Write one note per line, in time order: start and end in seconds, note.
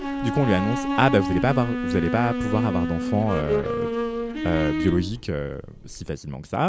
0.00 1.45 C#4
1.45 3.26 B3
3.27 3.45 A#3
3.45 3.63 G#3
3.63 4.34 A#3
4.34 5.07 D#4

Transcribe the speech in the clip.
Du coup, on lui annonce Ah, bah, vous n'allez pas, pas pouvoir avoir d'enfants euh, euh, biologiques euh, si facilement que ça.